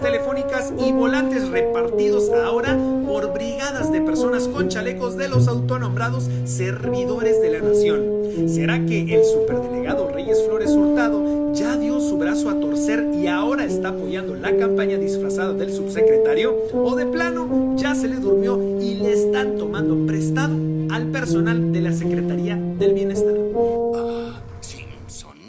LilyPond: \new Staff \with { instrumentName = "tuba" } { \time 4/4 \tempo 4 = 79 cis'4 c'4 ais8 gis8 ais8 c'8 | cis'4 dis'8 b8 fis4 b,4~ | b,4 b8 a8 gis4 e4 | a8 b8 cis'8 a8 d'2~ |
d'2 fis4 g4~ | g4 a4 b4 c'4 | g4 gis4 dis2 | e4 f4 g8 gis8 ais4 | }